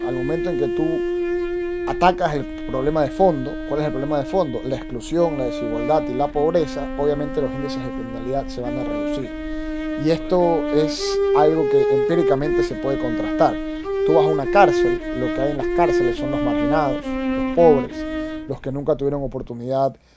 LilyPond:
\new Staff \with { instrumentName = "viola" } { \time 4/4 \tempo 4 = 104 f'1 | dis'1~ | dis'4 d'2 c'4~ | c'2. d'4 |
dis'2 d'4 g'4 | gis'4 g'8 f'8 dis'2 | g'4 f'4 dis'4 f'4 | d'4. c'4 b8 dis'4 | }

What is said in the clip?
Al momento en que tú atacas el problema de fondo, ¿cuál es el problema de fondo? La exclusión, la desigualdad y la pobreza, obviamente los índices de criminalidad se van a reducir. Y esto es algo que empíricamente se puede contrastar. Tú vas a una cárcel, lo que hay en las cárceles son los marginados, los pobres, los que nunca tuvieron oportunidad